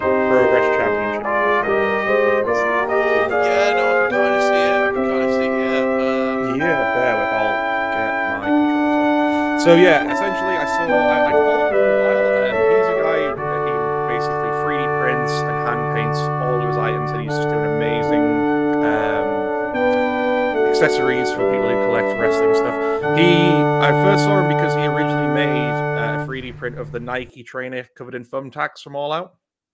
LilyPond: <<
  \new Staff \with { instrumentName = "trumpet" } { \time 4/4 \tempo 4 = 73 c''4. d''8 dis''4 d''8 dis''8 | f''4 g''4 e''2 | g''2~ g''16 fis''4. g''16~ | g''16 a''4 g''8 fis''8 e''4.~ e''16~ |
e''16 d''2.~ d''8.~ | d''4 fis''2. | g''4 fis''4 e''2 | fis''1 | }
  \new Staff \with { instrumentName = "horn" } { \time 4/4 g'4 gis'4 ais'8 c''8 ais'4 | d''8 c''8 d''4 c''2 | a'1~ | a'4~ a'16 d''2 cis''8.~ |
cis''16 a'2.~ a'8. | fis'4 a'2. | b'4 fis'4 b'4 a'4~ | a'1 | }
  \new Staff \with { instrumentName = "trombone" } { \time 4/4 dis'4. f'8 g'4 f'8 g'8 | gis'4 g'2. | e'2~ e'16 d'4.~ d'16~ | d'16 e'4 d'4 b'4 a'8 g'16~ |
g'16 fis'2.~ fis'8.~ | fis'4 d'2.~ | d'2. cis'4 | d'1 | }
  \new Staff \with { instrumentName = "tuba" } { \time 4/4 c'8 ais8 gis4 g8 gis8 ais4~ | ais4 b4 c'2 | cis'2~ cis'16 d'4.~ d'16~ | d'16 cis'4 b8 a8 g4 a8.~ |
a16 d2.~ d8.~ | d2 d'4 cis'4 | b4 a4 g4 a4 | d1 | }
>>